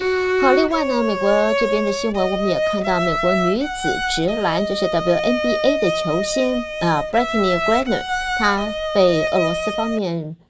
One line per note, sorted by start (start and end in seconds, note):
0.00 0.69 F#4
0.71 2.14 C#5
2.14 2.84 D#5
2.84 3.55 E5
3.60 4.27 F#5
4.27 7.13 D#5
7.13 7.84 E5
7.86 8.57 F#5
8.57 9.99 D#5